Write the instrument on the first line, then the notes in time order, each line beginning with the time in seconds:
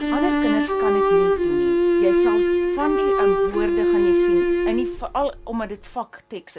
viola
0.00 D4
0.67 G4
1.37 F4
2.79 G4
3.54 F4